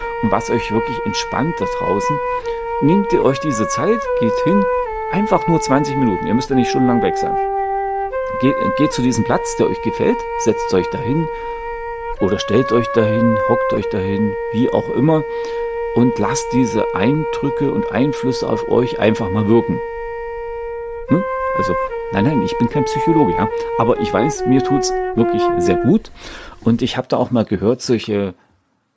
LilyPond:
\new Staff \with { instrumentName = "flute" } { \time 4/4 \tempo 4 = 74 ais'2 b'4 ais'4 | cis''4 b'4 a'2 | g'2 c''4 ais'4~ | ais'2. cis''4 |
c''4 ais'2.~ | ais'1~ | ais'2 c''4 ais'4 | a'4 ais'8 gis'8 fis'4 f'4 | }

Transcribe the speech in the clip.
und was euch wirklich entspannt da draußen. Nehmt ihr euch diese Zeit, geht hin, einfach nur 20 Minuten. Ihr müsst ja nicht stundenlang weg sein. Geht, geht zu diesem Platz, der euch gefällt, setzt euch dahin oder stellt euch dahin, hockt euch dahin, wie auch immer und lasst diese Eindrücke und Einflüsse auf euch einfach mal wirken. Also Nein, nein, ich bin kein Psychologe, ja. Aber ich weiß, mir tut's wirklich sehr gut. Und ich habe da auch mal gehört, solche,